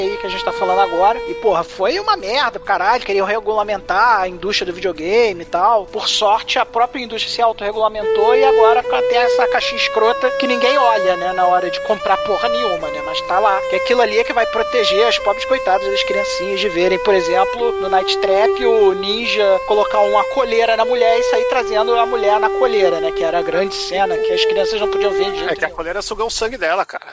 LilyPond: \new Staff \with { instrumentName = "violin" } { \time 4/4 \tempo 4 = 75 ais'2 b'2~ | b'1~ | b'2 a'4 b'4 | cis''2. d''4 |
c''2 d''4 c''4~ | c''4 b'4 g'2 | c''2 b'4 g'4~ | g'2 a'4 g'4 | }